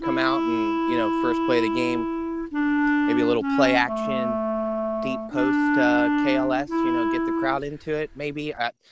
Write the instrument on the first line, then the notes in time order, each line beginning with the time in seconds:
clarinet
0.00 E4
2.51 D4
3.38 C#4
3.85 A3
5.31 D4
6.67 E4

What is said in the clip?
come out and you know first play of the game, maybe a little play action, deep post uh, KLS. You know, get the crowd into it. Maybe uh,